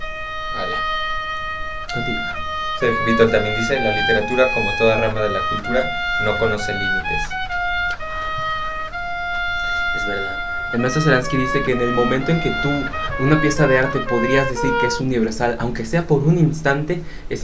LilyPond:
\new Staff \with { instrumentName = "oboe" } { \time 4/4 \tempo 4 = 128 dis''1 | f''4 dis''4 cis''4 f''4 | g''4 gis''2 dis''4 | f''2 fis''4 gis''8 fis''8 |
f''4 dis''2 f''4~ | f''2. dis''4 | cis''4 dis''4 f''4. dis''8 | cis''4 c''8 cis''16 dis''16 c''4 ais'4 | }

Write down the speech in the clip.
Ala. Continúa. Sergio Vítor también dice, la literatura, como toda rama de la cultura, no conoce límites. Es verdad. El maestro Seransky dice que en el momento en que tú, una pieza de arte, podrías decir que es universal, aunque sea por un instante, es